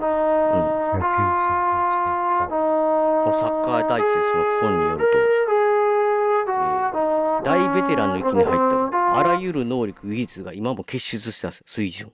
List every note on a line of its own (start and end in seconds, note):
0.00 0.99 D#4
1.01 2.49 F4
2.49 3.98 D#4
3.98 4.97 G#4
4.98 5.47 A#4
5.47 6.46 G#4
6.46 6.93 F#4
6.93 7.42 D#4
7.46 8.20 C#4
8.21 8.33 C4
8.33 8.45 A#3
8.47 8.91 C4
8.91 9.41 F4